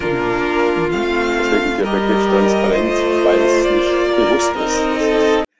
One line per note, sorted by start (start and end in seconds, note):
0.00 0.91 A#3
0.00 0.91 D4
0.00 1.82 F4
0.00 0.90 A#4
0.91 1.79 A3
0.91 1.82 C4
0.91 1.82 F5
1.79 2.70 G3
1.79 2.74 G4
1.79 2.71 A#4
1.79 3.63 D#5
2.71 3.65 A3
2.71 4.55 F4
2.71 4.08 C5
3.63 4.54 A#3
3.63 4.54 D5
4.11 4.99 A#4
4.54 5.45 C4
4.54 5.45 D#4
4.54 5.45 D#5
4.99 5.45 A4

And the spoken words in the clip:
Genau. Mhm. Deswegen der Begriff transparent, weil es nicht bewusst ist. Es ist,